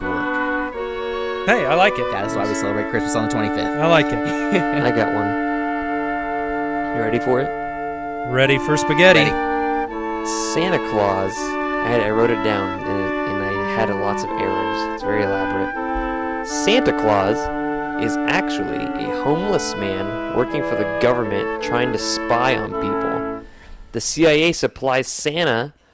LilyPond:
<<
  \new Staff \with { instrumentName = "flute" } { \time 4/4 \tempo 4 = 82 b'4 cis''4 d''4 e''4 | fis''2 f''2~ | f''2.~ f''8 a''8~ | a''8 g''4 a''2~ a''8~ |
a''2~ a''8 ais''8 a''4~ | a''8 g''2 fis''4.~ | fis''2. e''4 | d''4 cis''8 b'8 cis''4 a'4 | }
  \new Staff \with { instrumentName = "oboe" } { \time 4/4 fis'4 cis''4. b'8 a'4~ | a'1~ | a'2.~ a'8 d''8~ | d''4. cis''2 d''8~ |
d''8 e''4 d''2 c''8~ | c''8 b'4 a'2~ a'8~ | a'2 b'2 | gis'4 a'8 gis'8 a'4 e'4 | }
  \new Staff \with { instrumentName = "clarinet" } { \time 4/4 d'4 fis'2 e'4 | d'1~ | d'2.~ d'8 f'8~ | f'8 d'4 e'2 fis'8~ |
fis'8 e'4 fis'4 g'8 fis'8 e'8~ | e'8 d'4 e'4 d'4.~ | d'2. e'4~ | e'4. d'8 e'4 cis'4 | }
  \new Staff \with { instrumentName = "bassoon" } { \time 4/4 b4 ais4 b4 cis'4 | d'1 | d2.~ d8 d'8~ | d'8 ais4 a2 d'8~ |
d'8 cis'4 d'4 g4 a8~ | a8 b4 c'4 d'4 d8~ | d8 d'4 cis'8 b8 a8 gis4 | e4 a2 a,4 | }
>>